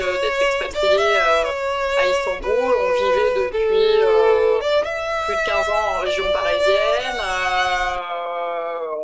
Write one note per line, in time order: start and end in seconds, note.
0.00 0.72 C#5
0.74 0.97 D5
0.97 1.43 E5
1.43 2.40 C#5
2.42 3.51 B4
3.52 4.60 A4
4.60 4.84 D5
4.84 6.05 E5
6.05 7.00 D5
7.00 7.96 F#5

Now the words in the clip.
d'être expatrié à Istanbul. On vivait depuis plus de 15 ans en région parisienne, euh,